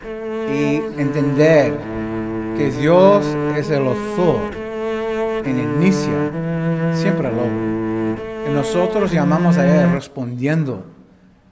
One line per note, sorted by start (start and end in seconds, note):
0.02 0.91 A3
0.91 1.81 D3
1.81 2.72 A2
2.73 3.61 D3
3.61 4.52 G#3
4.53 5.44 A3
5.45 6.32 D3
6.32 7.23 E3
7.26 8.17 A2
8.17 9.07 A3
9.10 9.98 F3